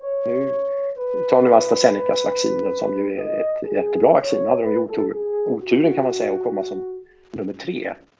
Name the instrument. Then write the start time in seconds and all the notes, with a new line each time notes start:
horn
0.00 C#5
0.96 B4
3.17 D#5
3.63 G#4
4.14 C#5
4.63 B4
4.88 A4
5.11 G#4
5.59 F#4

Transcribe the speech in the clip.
nu Ta nu AstraZenecas vaccin som ju är ett jättebra vaccin. hade de ju otur, oturen kan man säga att komma som nummer tre.